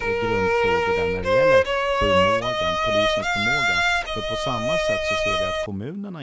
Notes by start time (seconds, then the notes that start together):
0.00 A#4
1.23 C5
1.65 C#5
2.41 D#5
3.22 F5
4.05 D#5